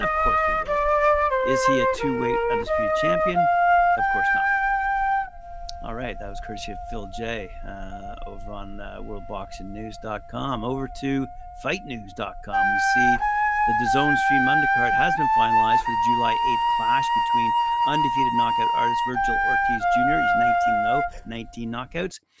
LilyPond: \new Staff \with { instrumentName = "flute" } { \time 4/4 \tempo 4 = 91 dis''4 d''4 c''4 ais'4 | dis''4 f''4 g''2 | f''1~ | f''1~ |
f''2. g''4 | gis''4 g''2 a''4 | ais''1~ | ais''4 g''4 f''2 | }